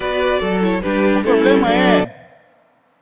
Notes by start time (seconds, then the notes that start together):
0.00 B3 F#4 B4 D5
0.39 F#3 A4
0.61 E4 C#5
0.81 G3 D4 G4 B4
1.23 A3 C#4 E4 A4
1.44 G3
1.64 F#3 D4 A4 D5